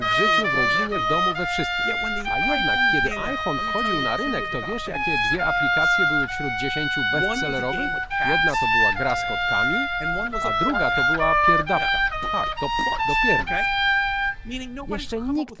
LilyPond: \new Staff \with { instrumentName = "oboe" } { \time 4/4 \tempo 4 = 134 dis''4 d''4 dis''4 f''4~ | f''4 g''2 dis''4~ | dis''2. gis''4 | f''2 fis''2~ |
fis''2 g''4 a''4 | f''2. e''4 | f''4 d''4 g''4 dis''4 | ais''4 a''4 g''2 | }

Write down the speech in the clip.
w życiu, w rodzinie, w domu, we wszystkim. A jednak, kiedy iPhone wchodził na rynek, to wiesz, jakie dwie aplikacje były wśród 10 bestsellerowych? Jedna to była gra z kotkami, a druga to była pierdapka. Tak, do, do pierdów. Jeszcze nikt